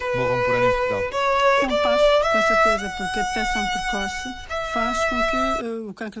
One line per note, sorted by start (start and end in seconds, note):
0.00 1.11 B4
1.11 1.67 C#5
1.69 2.23 D5
2.23 2.78 E5
2.78 4.46 F#5
4.49 5.61 E5